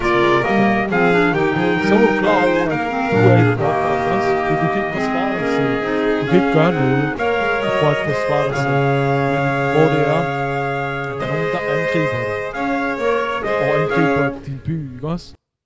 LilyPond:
<<
  \new Staff \with { instrumentName = "trumpet" } { \time 4/4 \tempo 4 = 134 d''4 dis''4 f''4 g''4~ | g''4 f''8 g''16 gis''16 f''2 | dis''1~ | dis''2 f''4 fis''4 |
f''4 dis''2 f''4~ | f''1~ | f''4 dis''2. | f''4 cis''4 dis''4 f''4 | }
  \new Staff \with { instrumentName = "violin" } { \time 4/4 ais'2 gis'4 g'8 gis'8 | ais'4 c''4 ais'4. gis'8 | g'2. gis'4~ | gis'1 |
cis''2 c''4 cis''4~ | cis''1~ | cis''4 c''2. | cis''2 c''4 cis''4 | }
  \new Staff \with { instrumentName = "clarinet" } { \time 4/4 f'4 ais4 c'8 d'8 dis'4~ | dis'2~ dis'8 c'8 d'4 | ais2. c'4 | cis'4 dis'4 cis'4 dis'4 |
ais'2 gis'2~ | gis'1~ | gis'1~ | gis'4 ais'4 gis'2 | }
  \new Staff \with { instrumentName = "double bass" } { \time 4/4 ais8 gis8 g4 f4 dis8 f8 | g4 gis4 ais4 ais,4 | dis2. gis4 | ais4 c'4 cis'4 c'4 |
ais8 gis8 fis4 gis4 cis4~ | cis1~ | cis4 gis2. | cis'4 ais4 gis4 cis'4 | }
>>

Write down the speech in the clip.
time efter dig, så var du klar over, at du er et offer, ikke også? Fordi du kan ikke forsvare dig selv. Du kan ikke gøre noget for at forsvare dig selv. Men hvor det er, at der er nogen, der angriber dig, og angriber din by, ikke også?